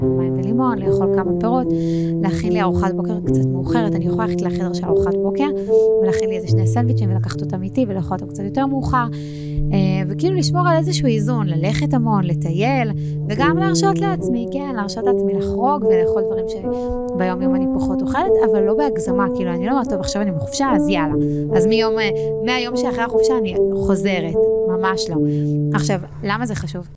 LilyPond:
\new Staff \with { instrumentName = "tuba" } { \time 4/4 \tempo 4 = 74 c4 g8 f8 e4 f4 | c8 e8 f4 g4 a4 | a,4 d2.~ | d1~ |
d8 e4 fis4 g4 a8~ | a8 b4 c'4 a4 b8~ | b8 cis'4 d'8 d8 a4. | b8 a8 g4 a4 d4 | }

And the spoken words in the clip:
במים ולימון, לאכול כמה פירות, להכין לי ארוחת בוקר קצת מאוחרת, אני יכולה ללכת לחדר של ארוחת בוקר, ולהכין לי איזה שני סנדוויצ'ים ולקחת אותם איתי ולאכול אותם קצת יותר מאוחר, וכאילו לשמור על איזשהו איזון, ללכת המון, לטייל, וגם להרשות לעצמי, כן, להרשות לעצמי לחרוג ולאכול דברים שביום יום אני פחות אוכלת, אבל לא בהגזמה, כאילו אני לא אומרת, טוב, עכשיו אני בחופשה, אז יאללה. אז מיום, אה, מהיום שאחרי החופשה אני חוזרת, ממש לא. עכשיו, למה זה חשוב?